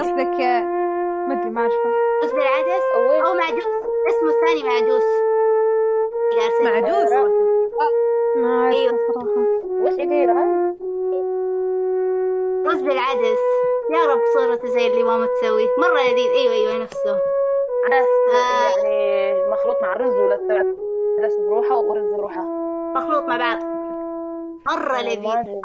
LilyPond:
\new Staff \with { instrumentName = "horn" } { \time 4/4 \tempo 4 = 78 f'2 ais'4 c''4~ | c''8 ais'16 a'16 ais'4 a'2 | ais'4 gis'4 ais'2 | gis'8 fis'8 f'4 fis'2~ |
fis'4 b'4 ais'4 b'4~ | b'2 cis''4 b'4 | cis''2 b'8 fis'8 gis'4~ | gis'4 e'2. | }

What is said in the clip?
قصدك ما أدري ما أعرفه. رز بالعدس؟ أو معدوس. اسمه الثاني معدوس. لك معدوس؟ ما أعرفه أيوه. صراحة. وش يدير عاد رز بالعدس. يا رب صورته زي اللي ماما تسويه. مرة لذيذ. أيوة أيوة نفسه. عدس آه. يعني مخلوط مع رز ولا عدس بروحة ورز بروحة. مخلوط مع بعض. مرة لذيذ.